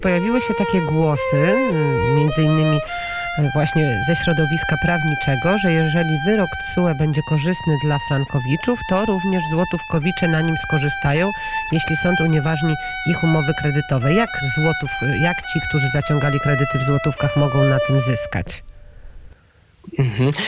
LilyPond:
\new Staff \with { instrumentName = "violin" } { \time 4/4 \tempo 4 = 105 ais'2 c''4 ais'4 | dis''4 f''4 g''2~ | g''1~ | g''8 ais''2 a''4.~ |
a''4. g''2 a''8~ | a''8 g''4 fis''2~ fis''8~ | fis''8 e''8 fis''4 g''4 fis''4 | e''2 d''2 | }